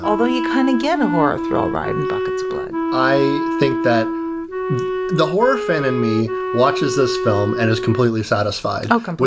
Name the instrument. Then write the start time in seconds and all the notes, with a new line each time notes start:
clarinet
0.00 E4
0.90 D4
1.32 E4
1.80 F#4
2.69 E4
4.48 F#4
5.36 G#4
6.24 F#4